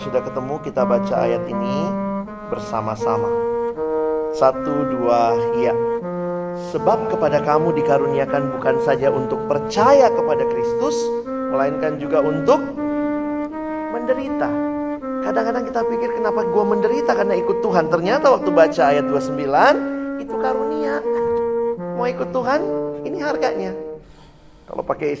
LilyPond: \new Staff \with { instrumentName = "bassoon" } { \time 4/4 \tempo 4 = 80 gis4 g8 f8 g4 gis4 | ais4 dis4 c'4 ais4 | f4 a4 ais4 c'8 ais8 | a4 ais2 c'4 |
cis'4 d'4 dis'4 d'4 | c'4 ais2. | dis'8 d'8 c'4 cis'4 a4 | ais4 f4 d4 dis4 | }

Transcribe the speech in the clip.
sudah ketemu kita baca ayat ini bersama-sama. Satu, dua, ya. Sebab kepada kamu dikaruniakan bukan saja untuk percaya kepada Kristus, melainkan juga untuk menderita. Kadang-kadang kita pikir kenapa gue menderita karena ikut Tuhan. Ternyata waktu baca ayat 29, itu karunia. Mau ikut Tuhan, ini harganya. Kalau pakai